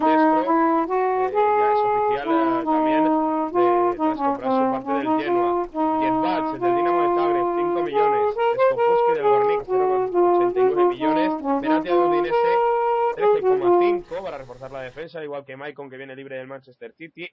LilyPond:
\new Staff \with { instrumentName = "saxophone" } { \time 4/4 \tempo 4 = 137 dis'4 e'4 fis'4 gis'4~ | gis'4 e'4 dis'2 | f'4 dis'8 cis'8 c'4 cis'8 dis'8 | f'4 dis'2 f'4~ |
f'2 gis'4 ais'8 c''8 | ais'4 gis'4 fis'4 f'4 | fis'8 f'8 dis'4 cis'8 dis'8 f'4 | ais'2 gis'8 fis'8 f'4 | }